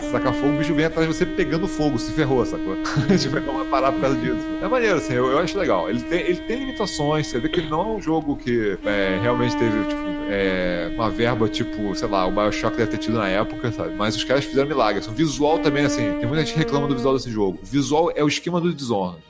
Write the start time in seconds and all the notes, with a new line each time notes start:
0.00 D4
0.90 D#4
8.82 D4
10.58 D#4
15.49 D4
16.33 A#3